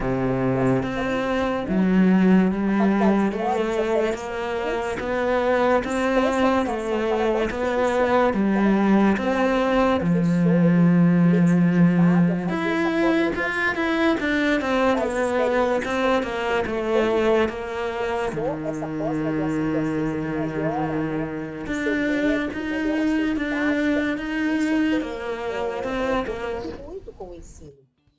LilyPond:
\new Staff \with { instrumentName = "cello" } { \time 4/4 \tempo 4 = 72 c4 c'4 fis4 g4 | a4 ais4 b4 c'4 | a4 b4 g4 c'4 | f2. e'4 |
f'8 e'8 d'8 c'8 b4 c'8 ais8 | a4 ais4 dis2~ | dis2 d'4 dis'4 | d'4 dis'4 ais4 c'8 ais8 | }